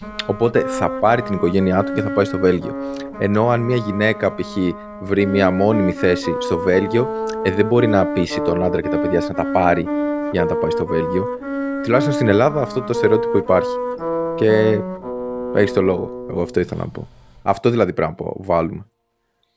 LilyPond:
\new Staff \with { instrumentName = "bassoon" } { \time 4/4 \tempo 4 = 116 gis4 c'4 gis4 cis'4~ | cis'4 cis4 gis2~ | gis2 cis'4 d'8 cis'8 | b4 a2 d'4 |
d4 d'4 cis'4 d'4 | ais4 b4 cis'4 d'4 | gis4 ais4 b4 e4 | fis4 b,2. | }